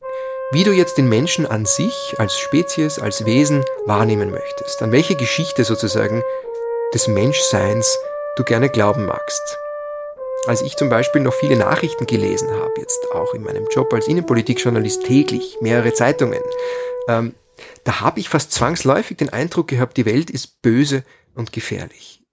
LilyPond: \new Staff \with { instrumentName = "horn" } { \time 4/4 \tempo 4 = 112 c''2. cis''4~ | cis''2 c''4 gis'4 | cis''2. c''4 | ais'4 c''2 d''4~ |
d''2. c''4 | d''4 c''4 ais'8 a'4. | b'4 a'4. e'8 fis'4~ | fis'4 a'4 b'2 | }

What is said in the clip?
wie du jetzt den Menschen an sich, als Spezies, als Wesen wahrnehmen möchtest, an welche Geschichte sozusagen des Menschseins du gerne glauben magst. Als ich zum Beispiel noch viele Nachrichten gelesen habe, jetzt auch in meinem Job als Innenpolitikjournalist täglich, mehrere Zeitungen, ähm, da habe ich fast zwangsläufig den Eindruck gehabt, die Welt ist böse und gefährlich.